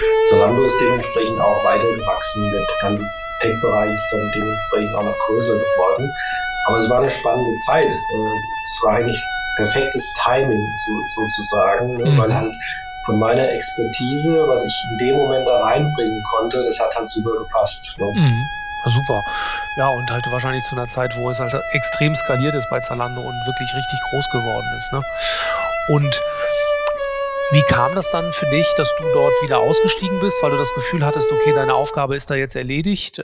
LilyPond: \new Staff \with { instrumentName = "violin" } { \time 4/4 \tempo 4 = 60 a'8 b'8 cis''4 dis''4 e''4~ | e''4 cis''4 fis''4 a''4~ | a''4 fis''4 gis''2 | fis''1~ |
fis''2 gis''2~ | gis''4 e''2 fis''4~ | fis''4 e''4 d''4 cis''4 | d''4 b'8 a'8 b'4 a'4 | }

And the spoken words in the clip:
Zalando ist dementsprechend auch weiter gewachsen. Der ganze Tech-Bereich ist dann dementsprechend auch noch größer geworden. Aber es war eine spannende Zeit. Äh, es war eigentlich perfektes Timing so, sozusagen, ne? mhm. weil halt von meiner Expertise, was ich in dem Moment da reinbringen konnte, das hat halt super gepasst. Ne? Mhm. Super. Ja, und halt wahrscheinlich zu einer Zeit, wo es halt extrem skaliert ist bei Zalando und wirklich richtig groß geworden ist. Ne? Und wie kam das dann für dich, dass du dort wieder ausgestiegen bist, weil du das Gefühl hattest, okay, deine Aufgabe ist da jetzt erledigt?